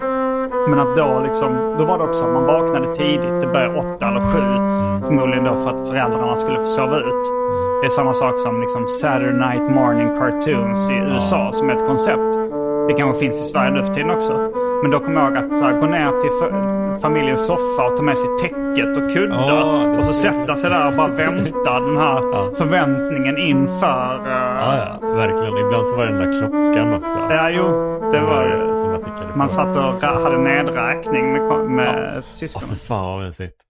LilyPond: \new Staff \with { instrumentName = "bassoon" } { \time 4/4 \tempo 4 = 60 c'8 b8 a4 e4 f4 | g4 c4 a4 b4~ | b4 cis'8 d'4 g4 a8~ | a8 d4 g8 a8 b8 cis'8 d'8 |
b8 g8 a8 b4 cis'4 d'8~ | d'8 cis'4 b4 cis'4 fis8 | gis4 a8 b8 cis'8 d'8 e'8 e8 | a4 gis8 fis8 e4 a4 | }